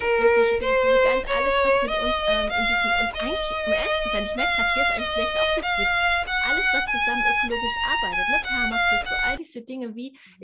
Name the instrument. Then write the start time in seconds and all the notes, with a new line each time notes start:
violin
0.00 A#4
0.61 C5
1.27 C#5
1.88 D#5
2.49 F5
3.14 D#5
4.37 F5
4.98 D#5
5.62 F5
6.26 F#5
6.87 G#5
7.50 A#5
8.12 G#5
8.43 F#5
8.71 F5
9.05 F#5